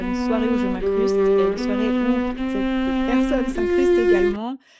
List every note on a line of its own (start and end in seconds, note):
0.00 0.79 B3
0.81 1.56 G3
1.56 2.35 B3
2.36 3.55 C4
3.55 4.34 F4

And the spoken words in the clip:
une soirée où je m'incruste et une soirée où cette personne s'incruste également.